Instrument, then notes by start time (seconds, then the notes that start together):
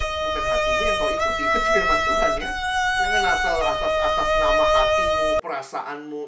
violin
0.00 D#5
1.19 E5
2.40 F#5
3.61 D#5